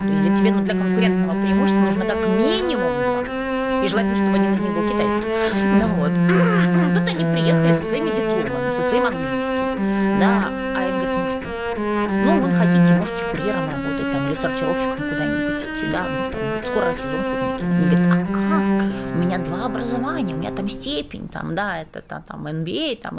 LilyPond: \new Staff \with { instrumentName = "cello" } { \time 4/4 \tempo 4 = 92 g4 fis4 g4 a4 | b4 c'4 g4 gis4 | a8 g8 f2 e4 | a4 b4 c'4 g4 |
c'4. ais8 gis8 g8 f4 | ais8 c'8 cis'4 c'4 d'4 | dis'8 c'8 a8 b8 c'4 f4 | g4 c2. | }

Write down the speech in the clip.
То есть для тебя, ну, для конкурентного преимущества нужно как минимум два. И желательно, чтобы один из них был китайский. Ну вот. Тут они приехали со своими дипломами, со своим английским. Да, а я говорит, ну что? Ну, вон хотите, можете курьером работать там или сортировщиком куда-нибудь идти, да, ну там вот скоро сезон клубники. Они говорят, а как? У меня два образования, у меня там степень, там, да, это там, там MBA, там